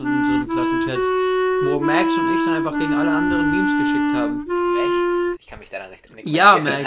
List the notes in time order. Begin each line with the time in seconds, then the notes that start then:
0.00 D4
0.45 E4
0.91 F#4
1.78 E4
2.69 D4
4.46 F4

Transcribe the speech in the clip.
in unseren Klassenchats, wo Max und ich dann einfach gegen alle anderen Memes geschickt haben. Echt? Ich kann mich daran nicht Nick, Ja, Gehirn Max.